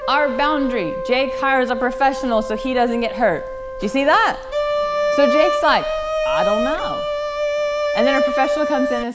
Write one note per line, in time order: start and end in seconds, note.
0.00 4.51 C5
4.51 5.64 D5
5.64 6.77 D#5
6.78 9.04 D5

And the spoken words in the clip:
Our boundary Jake hires a professional so he doesn't get hurt. Do you see that? So, Jake's like, I don't know. And then a professional comes in and